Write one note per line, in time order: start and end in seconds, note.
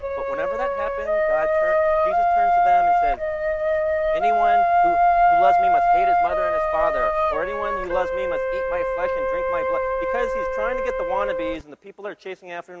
0.00 1.05 C#5
1.05 2.10 D#5
2.10 3.15 F5
3.16 4.19 D#5
4.19 6.29 F5
6.29 7.33 D#5
7.33 7.85 C#5
7.88 11.56 C5